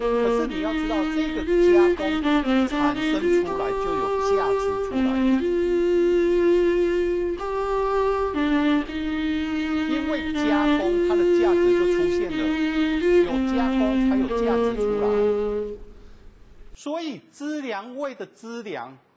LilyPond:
\new Staff \with { instrumentName = "viola" } { \time 4/4 \tempo 4 = 122 ais4 dis'2 f'4 | dis'8 d'8 c'8 d'8 dis'8 f'8 g'4~ | g'2 c'4 f'4~ | f'2. g'4~ |
g'4 d'4 dis'2~ | dis'4 d'4 f'2~ | f'4 dis'4. f'8 c'4~ | c'4 ais4 gis2 | }